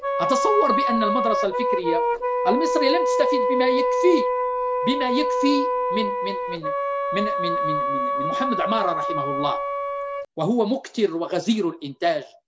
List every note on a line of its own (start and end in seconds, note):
0.00 1.46 C#5
1.48 1.80 B4
1.80 2.17 A#4
2.20 6.59 B4
6.60 10.25 C#5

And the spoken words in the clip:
أتصور بأن المدرسة الفكرية المصرية لم تستفيد بما يكفي بما يكفي من من من من من من, من, من محمد عمارة رحمه الله وهو مكتر وغزير الإنتاج